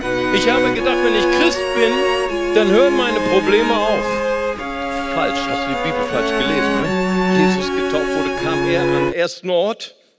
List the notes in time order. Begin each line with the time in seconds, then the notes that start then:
0.00 B2 D#4 B4 F#5
0.75 B3 F4 C#5 G#5
1.52 A#3 F#4 A#5
2.28 G#3 F4 G#5
3.05 D#4 C5
3.43 A#4
3.79 G#4 C5
4.57 C#4 C#5 F5
5.71 B3
6.08 A3 F#5
6.14 C#4
6.45 G#3
6.83 F#3 F#4 A5
7.59 C#4 G#5
8.36 C#3 F4
8.75 B4